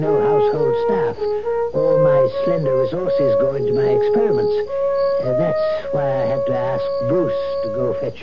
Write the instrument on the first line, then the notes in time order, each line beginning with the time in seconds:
horn
0.03 G#4
0.56 A#4
1.17 G#4
1.43 A#4
1.74 C5
2.31 C#5
2.62 C5
2.95 C#5
3.52 G#4
4.66 C#5
5.23 D#5
5.81 C#5